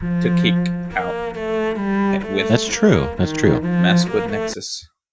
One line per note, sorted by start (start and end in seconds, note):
0.01 0.91 F3
0.91 1.35 A#3
1.35 1.76 A3
1.76 2.21 G3
2.22 2.68 A3
2.72 3.17 A#3
3.18 3.62 D#3
3.62 4.07 F3
4.07 4.29 A#3
4.29 4.51 A3